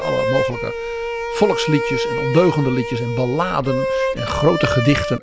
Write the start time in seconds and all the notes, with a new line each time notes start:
0.00 C5
0.50 A#4
3.64 C5
4.16 D5